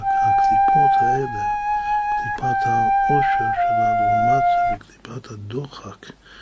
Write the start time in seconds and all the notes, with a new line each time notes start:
0.00 G5
1.17 G#5
2.40 G5
3.55 F5